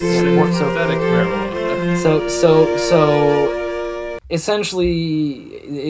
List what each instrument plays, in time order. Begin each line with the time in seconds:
0.00 cello F3, viola F4, violin A4 C5
0.52 viola G4, violin A#4
0.78 cello E3
0.99 cello F3, violin A4
1.23 cello G3, violin A#4
1.51 cello A3, viola F4, violin C5
1.77 cello F3
2.02 cello A#3, violin D5
2.17 violin A#4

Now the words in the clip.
Yeah, Port, so Synthetic marijuana. so so so essentially